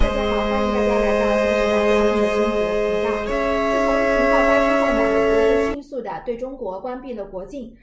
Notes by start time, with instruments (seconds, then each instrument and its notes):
0.00 cello G#3, viola G#4, violin C5 D#5
3.26 cello C#4, violin C#5 E5
4.94 viola A4